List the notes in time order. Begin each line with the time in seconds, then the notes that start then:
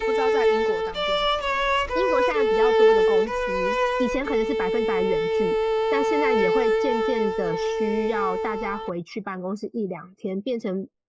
0.00 A4
0.94 D5
1.40 C#5
1.88 B4
2.33 A4
3.26 B4
4.24 A4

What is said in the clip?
不知道在英国当地是怎么样？英国现在比较多的公司，以前可能是百分百远距，但现在也会渐渐的需要大家回去办公室一两天，变成